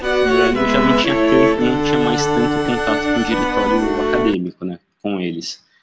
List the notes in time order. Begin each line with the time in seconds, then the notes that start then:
0.00 B3 F#4 D5 F#5
0.27 A3 C#5
0.51 G#3 B3 B4 E5
1.04 A3 E4 A4 C#5
1.59 D3 D4 F#5
2.68 D4
3.29 B3 B4
3.80 A3 F#4